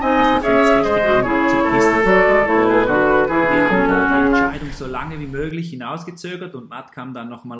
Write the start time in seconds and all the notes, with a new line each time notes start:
0.00 C4 D#4 D#5 G#5
0.40 C#4 G#4 C#5 E5
0.83 G#3 C5 D#5
1.03 F#4
1.22 C#3 E4 G#4 C#5
1.63 A3 A4
2.02 F#3 F#4 D5
2.28 G#3
2.45 A3 E4 C#5
2.67 G#4 B4
2.86 D3 F#4
3.28 E3 E4 G#4
3.48 D4
3.67 F#3 C#4 A4
3.86 F#2 F#4
4.08 C#3 G#4
4.30 F4